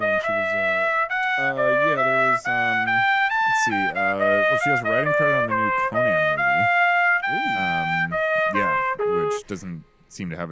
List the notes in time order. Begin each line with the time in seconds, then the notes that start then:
0.00 D#5
0.22 E5
1.09 F#5
1.56 D5
1.96 E5
2.44 F#5
2.86 G5
3.30 A5
3.71 G5
3.94 F5
4.18 D#5
4.60 F5
4.84 D#5
5.04 D5
5.49 C5
5.93 D#5
6.36 F5
7.22 G5
8.10 D#5
8.53 C5
8.99 G#4